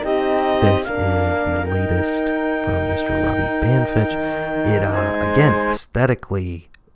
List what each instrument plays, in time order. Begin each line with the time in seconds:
0.00 cello C4, horn D#4, flute G4, clarinet D#5
0.83 cello A#3, horn D4, flute A#4, clarinet F5
1.65 cello D#4, horn D#4, clarinet G5
4.10 cello D#3
4.92 flute C5, clarinet G#5
4.99 cello G#3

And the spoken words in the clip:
This is the latest from Mr. Robbie Banfitch. It uh, again aesthetically